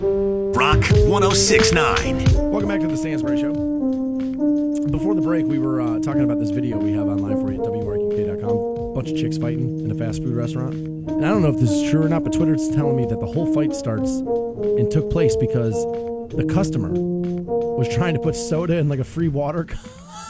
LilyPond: \new Staff \with { instrumentName = "tuba" } { \time 4/4 \tempo 4 = 103 g4. gis8 g8 a8 ais8 c'8 | d'8 dis'4 d'4 c'4 d'8~ | d'8 dis'2 d'4 dis'8 | d'8 c'8 ais8 gis4 ais4 dis8~ |
dis2. dis'4 | d'4 dis'4 ais4 dis'8 cis'8 | c'8 ais8 gis4 a4 ais4 | dis4 f4 ais2 | }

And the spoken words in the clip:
Rock 1069. Welcome back to the Stansbury Show. Before the break, we were uh, talking about this video we have online for you at WRQK.com. Bunch of chicks fighting in a fast food restaurant. And I don't know if this is true or not, but Twitter's telling me that the whole fight starts and took place because the customer was trying to put soda in like a free water cup.